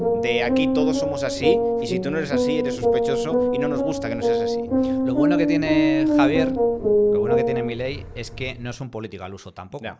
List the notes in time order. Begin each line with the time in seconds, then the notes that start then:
0.00 A#3
0.48 C4
0.93 C#4
1.42 A#3
1.88 F#3
2.30 B3
2.81 A#3
3.30 B3
3.75 C#4
4.21 A#3
4.70 C4
5.15 D4
5.65 D#4
6.08 D4
6.33 C4
6.56 A#3
6.82 G#3
7.27 A#3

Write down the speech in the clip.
De aquí todos somos así y si tú no eres así eres sospechoso y no nos gusta que no seas así. Lo bueno que tiene Javier, lo bueno que tiene Milei es que no es un político al uso tampoco.